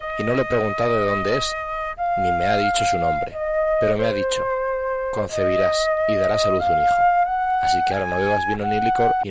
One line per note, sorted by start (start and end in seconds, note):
0.00 1.96 D#5
1.96 3.28 F5
3.31 3.97 D#5
3.97 5.28 C5
5.28 6.59 D#5
6.59 7.25 F5
7.25 7.90 F#5
7.90 8.56 G#5
8.61 9.23 F#5